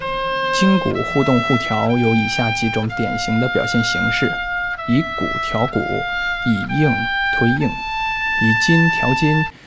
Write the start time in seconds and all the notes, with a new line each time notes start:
0.00 C5
0.94 E5
1.89 G5
2.89 F5
4.77 E5
5.71 F5
6.68 G5
7.60 A5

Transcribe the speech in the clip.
筋骨互动互调有以下几种典型的表现形式：以骨调骨，以硬推硬；以筋调筋，